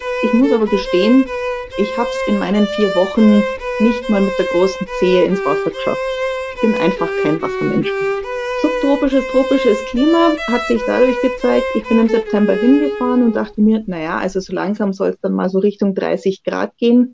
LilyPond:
\new Staff \with { instrumentName = "violin" } { \time 4/4 \tempo 4 = 142 b'4 a'8 b'8 c''4 b'4 | c''2 d''4. c''8~ | c''8 b'4 c''2 b'8~ | b'8 g'4 c''2 b'8~ |
b'8 g'4 fis'4 g'4 b'8~ | b'4. c''2 d''8~ | d''8 e''4 b'4. c''4 | b'8 a'8 gis'2. | }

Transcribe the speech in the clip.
Ich muss aber gestehen, ich habe es in meinen vier Wochen nicht mal mit der großen Zehe ins Wasser geschafft. Ich bin einfach kein Wassermensch. Subtropisches, tropisches Klima hat sich dadurch gezeigt, ich bin im September hingefahren und dachte mir, naja, also so langsam soll es dann mal so Richtung 30 Grad gehen.